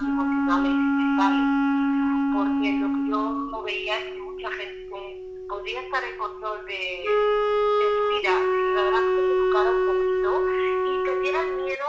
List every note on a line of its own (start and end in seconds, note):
0.00 3.51 C#4
3.51 7.03 F#4
7.03 8.20 G#4
8.22 11.75 F#4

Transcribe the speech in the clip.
emocionales y mentales porque lo que yo veía es que mucha gente podría estar en control de, su vida si verdaderamente se educara un poquito y perdiera el miedo